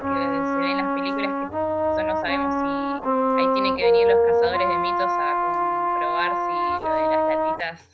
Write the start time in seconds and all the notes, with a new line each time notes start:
0.00 C#4
1.51 D#4
2.26 C#4
3.04 C4
3.78 A#3
4.53 F4
6.82 D#4